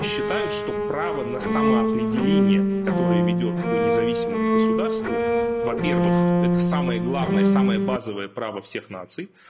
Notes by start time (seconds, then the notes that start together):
0.00 G#3
1.45 A3
2.19 G3
2.89 F3
3.63 A#3
4.33 A3
5.06 A#3
5.79 F3
7.25 G3